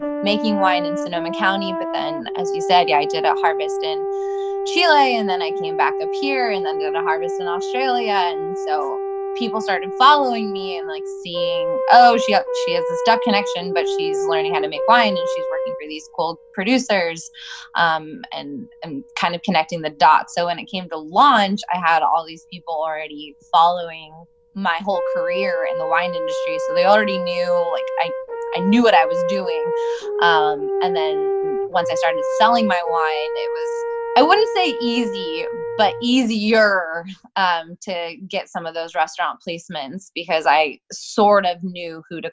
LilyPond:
\new Staff \with { instrumentName = "horn" } { \time 4/4 \tempo 4 = 53 d'4 e'4 g'2~ | g'1~ | g'2 c''4 b'4 | g'4 c''4 ais'2~ |
ais'1~ | ais'2 c''2~ | c''4 ais'8 c''8 ais'8 gis'8 g'4 | c''4 ais'2. | }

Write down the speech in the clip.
making wine in Sonoma County, but then, as you said, yeah, I did a harvest in Chile, and then I came back up here, and then did a harvest in Australia, and so people started following me and like seeing oh she got, she has this duck connection but she's learning how to make wine and she's working for these cool producers um, and and kind of connecting the dots so when it came to launch i had all these people already following my whole career in the wine industry so they already knew like i I knew what I was doing. Um, and then once I started selling my wine, it was I wouldn't say easy, but easier um, to get some of those restaurant placements because I sort of knew who to